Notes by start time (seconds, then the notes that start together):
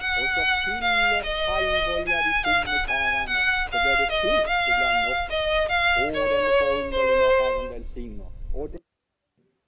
0.00 F#5
0.81 F5
1.23 D#5
2.06 G#5
2.43 F5
2.66 F#5
2.87 G#5
3.26 F#5
3.71 F5
4.09 D#5
4.46 F5
5.29 D#5
5.68 F5
6.14 C#5
6.91 C5